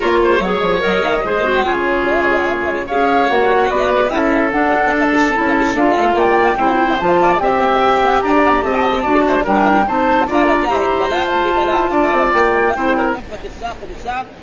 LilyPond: <<
  \new Staff \with { instrumentName = "flute" } { \time 4/4 \tempo 4 = 146 cis''2 dis''2 | cis''2. f''4 | fis''4 d''4 e''4 fis''4 | a''2 f''4 g''4~ |
g''4 a''4 g''2 | ais''4 a''2 g''4 | a''4 ais''2 a''4~ | a''2 g''2 | }
  \new Staff \with { instrumentName = "oboe" } { \time 4/4 ais'8 c''8 cis''2 c''4 | gis'2. cis''4~ | cis''4 b'4 a'2~ | a'2. d''4 |
c''4. d''8 e''2 | d''4 dis''4 d''8 c''8 ais'4 | c''4 d''4 c''2~ | c''4 d''2 c''8 ais'8 | }
  \new Staff \with { instrumentName = "clarinet" } { \time 4/4 f'4 gis'4 ais'4 gis'8 fis'8 | f'2. gis'4 | fis'2 e'4 d'4~ | d'4 e'4 f'2 |
e'4 f'4 g'2~ | g'2 fis'4 d'4 | dis'4 f'4 g'4 f'4~ | f'2. e'4 | }
  \new Staff \with { instrumentName = "bassoon" } { \time 4/4 ais4 fis8 f8 fis8 dis8 gis4 | cis2. cis'4 | ais4 b4 cis'4 d'4~ | d'4 cis'4 d'8 a8 ais4 |
c'4 f4 c'2 | d'4 c'4 d'4 g4 | c'4 d'4 e'4 f'4~ | f'8 e'8 d'8 c'8 ais4 c'4 | }
>>